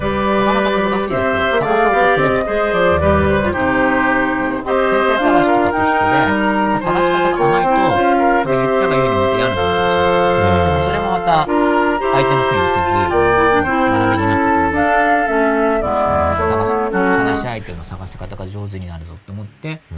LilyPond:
<<
  \new Staff \with { instrumentName = "flute" } { \time 4/4 \tempo 4 = 110 d''2 e''4 f''4 | dis''4 d''4 c''2~ | c''8 dis''4 f''4 g''4 ais''8~ | ais''8 gis''4 g''4 f''4 e''8~ |
e''4. f''2~ f''8~ | f''4 ais''2 a''4 | g''2 a''4 f''4 | e''4 d''4 cis''4 a'4 | }
  \new Staff \with { instrumentName = "oboe" } { \time 4/4 b'2 c''4 d''4~ | d''8 c''4 b'4 g'4.~ | g'8 c''4. ais'2~ | ais'8 c''4 cis''8 c''4 ais'8 c''8~ |
c''1~ | c''4 ais'4 c''2 | d''4 c''8 ais'8 a'2~ | a'4 e'2 fis'4 | }
  \new Staff \with { instrumentName = "clarinet" } { \time 4/4 g'2. gis'8 g'8~ | g'8 gis'4 g'8. f'16 dis'4.~ | dis'8 g'4 f'4 dis'4.~ | dis'8 f'4. e'8 f'4 g'8~ |
g'4. a'2~ a'8~ | a'4 f'4 g'4. f'8~ | f'8 e'16 d'16 e'2 d'4 | cis'4 b4 a8 b8 cis'4 | }
  \new Staff \with { instrumentName = "bassoon" } { \time 4/4 g2 c'8. ais16 a8 b8 | c'8 gis8 f8 g4 c4.~ | c8 c'4 d'4 dis'4 g8~ | g8 f4 ais8 c'8 cis'4 c'8~ |
c'4. f2~ f8~ | f4 d'4 e'4 f'4 | ais4 c'4 cis'4 d'4 | a4 gis4 a4 fis8 gis8 | }
>>